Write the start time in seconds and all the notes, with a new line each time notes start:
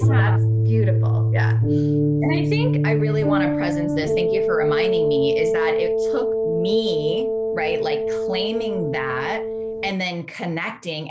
0.00 A2
1.62 D3
3.21 D4
4.05 A3